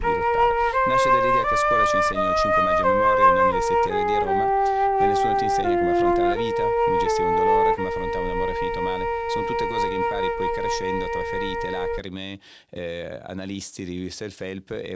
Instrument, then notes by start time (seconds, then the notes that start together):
flute
0.02 A#4
0.72 C5
1.43 D5
2.14 D#5
2.83 C5
3.52 A#4
3.89 G#4
4.25 G4
5.63 F4
6.35 A#4
7.05 A4
7.76 A#4